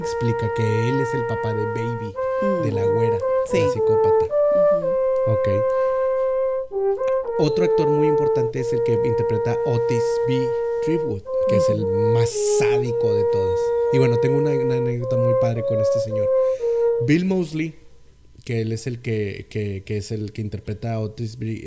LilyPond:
\new Staff \with { instrumentName = "horn" } { \time 4/4 \tempo 4 = 112 ais'1 | c''4 ais'4 c''8 b'8 a'4 | d''4 c''2.~ | c''8 g'8 c''8 ais'8 a'2 |
ais'1~ | ais'4 c''4 ais'4 gis'4 | ais'1 | c''4 cis''4 c''4 ais'4 | }